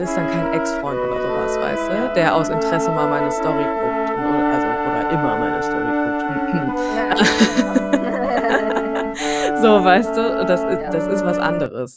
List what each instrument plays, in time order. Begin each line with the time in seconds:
0.00 bassoon C#4, clarinet E4, oboe G#4, flute E5
0.41 oboe A#4
0.83 bassoon B3, clarinet F#4, oboe B4, flute D#5
1.27 bassoon A3
1.65 bassoon G#3, clarinet E4, flute E5
2.12 clarinet D4
2.49 bassoon A3, clarinet C#4, oboe A4
2.93 bassoon B3, clarinet D4
3.35 bassoon C#4, clarinet E4
3.75 bassoon A3, clarinet C#4
4.15 clarinet D4, bassoon D4, flute F#5
5.01 bassoon D3
5.86 bassoon D4
6.24 bassoon C#4
6.66 bassoon B3, oboe B4
7.09 bassoon A3
7.50 bassoon G3, flute E5
8.33 bassoon A3, clarinet C#4, oboe A4
9.17 bassoon D3, clarinet D4, flute F#5
9.97 bassoon A3, clarinet C#4, flute E5
10.84 bassoon F#3, clarinet D4, flute D5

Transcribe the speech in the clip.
ist dann kein Ex-Freund oder sowas, weißt du, Ja. der aus Interesse mal meine Story guckt und oder Ja, also oder immer meine Story guckt. Hm, lecker. so, weißt du, das ist, das ist was anderes.